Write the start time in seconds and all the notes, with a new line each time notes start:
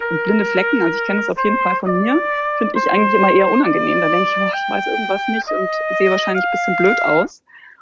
0.00 A#4
1.36 C5
1.85 D5
2.74 C5
3.63 D5
4.52 G5
5.46 D#5
6.34 F5